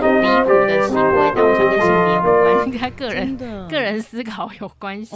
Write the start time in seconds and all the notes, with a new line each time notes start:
0.00 C4 D#4 G4 D#5
0.23 F4 C5
0.46 G3 G4 D5
0.67 B4
0.88 C4 D#4 G4
0.94 C5
1.12 A#3 D4
1.34 A3 C4 F4 D#5
1.57 G3 G4
1.77 F3 F4 A4
2.23 A#3 A#4 D5